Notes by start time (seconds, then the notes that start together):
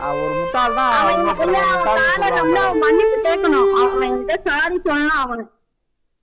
0.00 C5
0.52 D5
1.36 C5
2.18 B4
2.71 A4
3.23 G4